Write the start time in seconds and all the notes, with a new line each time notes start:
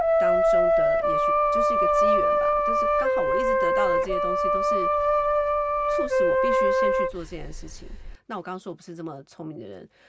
0.00 E5
1.02 D5
3.04 C5
4.08 D5
6.10 C5